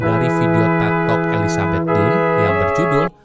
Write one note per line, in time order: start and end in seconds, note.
0.00 2.47 E3
0.00 1.87 E4
0.00 1.86 G#4
0.00 1.84 B4
1.86 3.08 G#4
1.86 2.47 B4
1.86 3.08 E5
2.47 3.08 C#4
2.47 3.08 C#5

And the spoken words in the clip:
dari video TED Talk Elizabeth Dunn yang berjudul